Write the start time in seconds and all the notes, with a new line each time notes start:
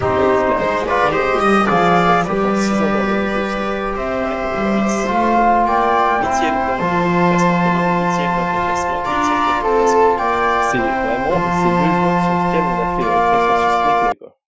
0.00 C4 D#4 G4 C5
0.57 G#3 C5
0.86 F4 B4 D5
1.10 G4 C5 D#5
1.39 G3 D#5
1.66 F3 G#4 D5 F5
2.24 G3 G4 B4 D5
3.95 C4 C5 E5
4.54 G3
5.06 A3 F4 F5
5.65 A#3 D5 G5
6.22 C4 E4 C5
6.78 F3 F4 A5
8.48 F4
9.04 D4 D5 A#5
9.61 C4 A4 A5
10.17 A#3 D5 G5
10.75 C4 E4 C5
11.29 F3 F4 A5
13.01 A#3 D5 F5